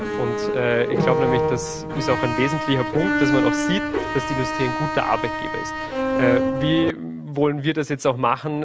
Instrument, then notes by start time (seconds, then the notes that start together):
double bass
0.00 G#3
0.98 D#3
1.96 D#4
2.96 D4
3.97 D#4
5.90 C4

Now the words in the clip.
Und äh, ich glaube nämlich, das ist auch ein wesentlicher Punkt, dass man auch sieht, dass die Industrie ein guter Arbeitgeber ist. Äh, wie wollen wir das jetzt auch machen?